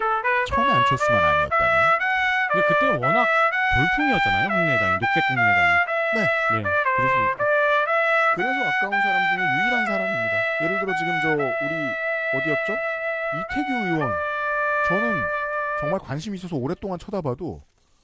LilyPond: \new Staff \with { instrumentName = "trumpet" } { \time 4/4 \tempo 4 = 120 a'8 b'8 cis''4 d''4 e''4 | fis''4 d''4 e''4 fis''4 | g''4 e''4 g''8. f''4 e''16~ | e''4~ e''16 d''8 c''4 d''4 e''16~ |
e''8. fis''4 g''4 fis''4 e''16~ | e''4.~ e''16 fis''4 e''4~ e''16~ | e''2. fis''4 | d''1 | }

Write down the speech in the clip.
처음에 안철수만 아니었다면. 근데 그때는 워낙 돌풍이었잖아요, 국민의당이. 녹색 국민의당이. 네. 네. 그랬으니까. 그래서 아까운 사람 중에 유일한 사람입니다. 예를 들어 지금 저 우리 어디였죠? 이태규 의원. 저는 정말 관심 있어서 오랫동안 쳐다봐도